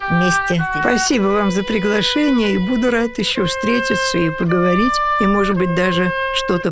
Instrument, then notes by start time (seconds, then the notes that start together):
oboe
0.00 G4
0.58 F#4
1.10 B4
3.34 C5
4.48 D5
5.55 C5